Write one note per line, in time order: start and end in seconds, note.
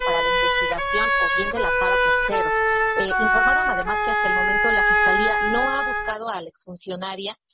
0.00 0.74 B4
0.77 1.53 C#5
1.55 2.31 B4
2.31 3.08 A4
3.08 3.85 F#4
3.85 6.14 G#4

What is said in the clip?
para la investigación o bien delatar a terceros. Informaron además que hasta el momento la Fiscalía no ha buscado a la exfuncionaria